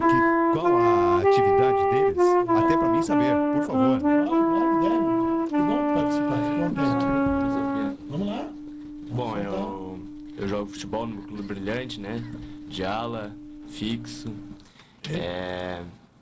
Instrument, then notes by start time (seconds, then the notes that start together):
saxophone
0.00 E4
0.61 F4
1.20 G4
2.14 F4
2.44 E4
3.06 D4
3.70 C4
4.00 D4
4.27 E4
5.48 D4
6.72 C#4
7.93 D4